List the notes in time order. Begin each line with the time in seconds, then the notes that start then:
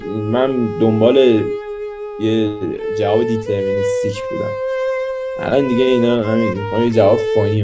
0.00 G#4
2.78 A4
3.45 B4
4.13 C5
5.50 B4
6.22 C5
6.55 A#4
6.92 A4